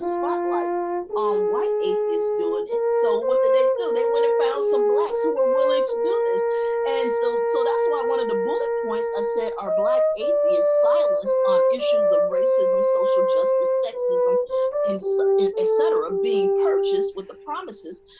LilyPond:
\new Staff \with { instrumentName = "horn" } { \time 4/4 \tempo 4 = 112 f'2 gis'2~ | gis'4 ais'4 c''4 ais'4~ | ais'8 gis'4 ais'8 c''4 ais'4~ | ais'1~ |
ais'2 dis''4 d''4~ | d''4 c''4 d''4 c''4~ | c''2 b'4 c''8 d''8 | g'4 a'4 g'2 | }